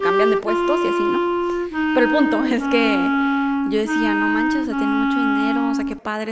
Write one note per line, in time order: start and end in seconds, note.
0.00 0.42 G4
0.44 1.70 F4
1.70 2.55 D#4
2.56 3.84 C#4
3.84 4.67 D#4
4.67 5.95 C#4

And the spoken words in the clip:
cambian de puestos y así, ¿no? Pero el punto es que yo decía, no manches, o sea, tiene mucho dinero, o sea, qué padre